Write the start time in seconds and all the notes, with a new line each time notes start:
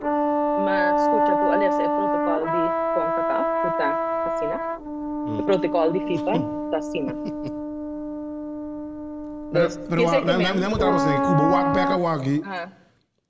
0.00 D4
2.43 E4
4.78 D4
10.80 C#4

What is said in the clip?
Ma escucha ko alias e protocol di CONCACAF, puta asina. El protocol di FIFA, asina. Pero, Kisa na, na, ito, na, mo tapos na, kuba wak back a Ah,